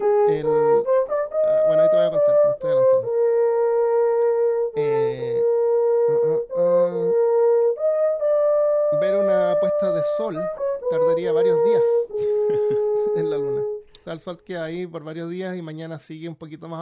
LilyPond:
\new Staff \with { instrumentName = "horn" } { \time 4/4 \tempo 4 = 139 gis'4 ais'4 c''8 d''8 dis''4~ | dis''4 d''4 c''4 ais'4~ | ais'2. a'4 | ais'2. c''4 |
ais'2 dis''4 d''4~ | d''1 | dis''8 cis''8 b'4 ais'2 | gis'1 | }